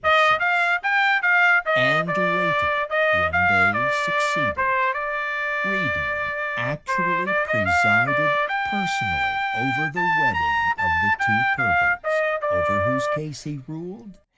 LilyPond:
\new Staff \with { instrumentName = "trumpet" } { \time 4/4 \tempo 4 = 145 dis''4 f''4 g''4 f''4 | dis''4 d''2 dis''4 | f''4 d''2 c''4 | d''1~ |
d''8 c''4 d''8 dis''8 f''4 d''8~ | d''8 g''2.~ g''8 | a''4 ais''4 a''4 g''4 | f''4 dis''4 d''2 | }